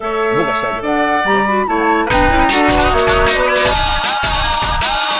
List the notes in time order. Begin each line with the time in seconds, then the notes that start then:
0.00 A3 A4 C#5 E5
0.82 D4 D5 F#5
1.24 G3 G4 A#5
1.46 F#4 B5
1.66 A3 E4 C#5 A5
2.05 B3 D4 B4
2.11 G5
2.29 C#4 E4
2.49 D4 F#4 A4 F#5
2.70 B4
2.92 A#3 C#5 E5
3.32 B3 B4 D5